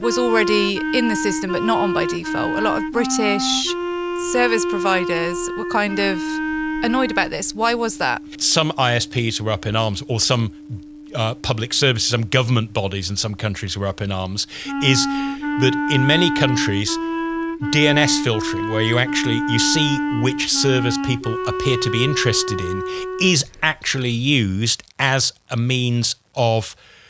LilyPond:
\new Staff \with { instrumentName = "clarinet" } { \time 4/4 \tempo 4 = 82 f'4 dis'4 f'4 dis'4 | c'4 f'2. | dis'2 d'2~ | d'1~ |
d'1 | cis'4 d'2 e'4 | d'4 e'4 d'2 | cis'4 fis'2. | }